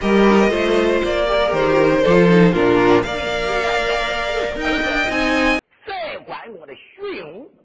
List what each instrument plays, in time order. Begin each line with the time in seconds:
0.01 cello G3, viola G4, violin A#4 D#5
0.49 cello A3, viola F4, violin C5
1.03 cello A#3, violin D5
1.26 viola G4, violin A#4
1.43 viola G#4
1.49 cello D#3, viola G4, violin C5
2.03 cello F3, viola F4, violin A4
2.28 viola D#4
2.52 cello A#2, viola D4, violin F4 A#4
3.03 cello A#3, viola A#4, violin D5 F5
4.56 cello D#4, violin D#5 G5
4.82 cello D4
5.09 cello C4, viola D#4, violin G#5